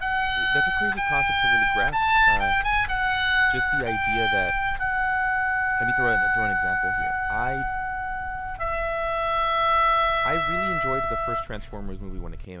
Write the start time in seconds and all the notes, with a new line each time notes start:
0.00 F#5
0.96 G5
1.92 A5
2.39 G5
2.64 G#5
2.88 F#5
3.85 G5
4.79 F#5
8.59 E5